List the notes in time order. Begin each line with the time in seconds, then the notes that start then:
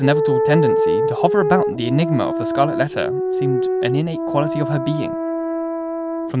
0.00 A4
1.14 G#4
1.74 E4
2.89 F#4
4.03 E4